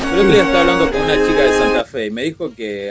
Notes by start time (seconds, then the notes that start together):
0.00 A#3 C#4 C#5 F#5
0.90 C4 D#4 G#4 G#5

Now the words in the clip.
El otro día estaba hablando con una chica de Santa Fe y me dijo que